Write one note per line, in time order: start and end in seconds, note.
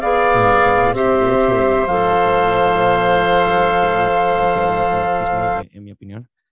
0.00 0.92 B3
0.00 0.94 G#4
0.00 0.94 D5
0.00 0.94 F5
0.92 1.86 C4
0.92 1.88 G4
0.92 5.63 C5
0.92 1.87 E5
1.86 5.61 F3
1.86 5.63 A4
1.86 5.62 F5